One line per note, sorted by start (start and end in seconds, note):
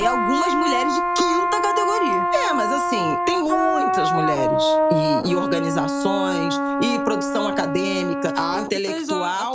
0.00 3.45 F4
3.49 4.35 F#4
4.35 5.22 D#4
5.23 8.70 C#4